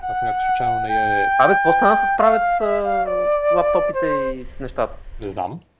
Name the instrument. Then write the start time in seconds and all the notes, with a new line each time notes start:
flute
0.00 F#5
0.87 G5
2.18 F5
2.59 E5
2.83 F5
3.05 D5
3.93 C5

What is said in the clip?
ако някой случайно не е... Абе, какво стана с правец а, лаптопите и нещата? Не знам.